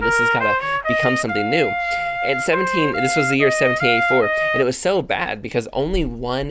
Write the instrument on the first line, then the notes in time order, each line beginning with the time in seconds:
trumpet
0.00 A#4
0.40 C5
0.60 C#5
0.84 D#5
1.28 F5
2.51 C5
2.93 F5
3.39 D#5
3.79 F5
4.21 D#5